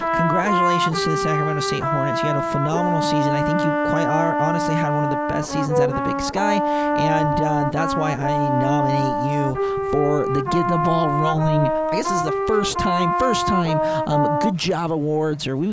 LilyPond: \new Staff \with { instrumentName = "trombone" } { \time 4/4 \tempo 4 = 132 e'4 f'4 g'2 | e'2 d'2~ | d'1 | cis'8 b8 cis'4 d'2~ |
d'4 cis'4 d'2~ | d'4 g'2 f'4~ | f'4 dis'4. f'8 g'4 | f'2 dis'4 d'4 | }